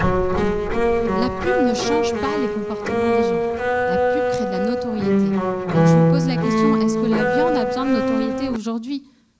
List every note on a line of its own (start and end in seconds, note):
0.00 0.34 F#3
0.35 0.71 G#3
0.72 1.06 A#3
1.06 1.42 F#3
1.43 1.79 B3
1.82 2.15 A#3
2.15 2.86 G#3
2.88 3.57 A#3
3.57 5.00 B3
5.01 5.34 G3
5.34 5.70 F#3
5.72 6.41 E3
6.41 7.13 A3
7.17 7.83 B3
7.83 8.55 C4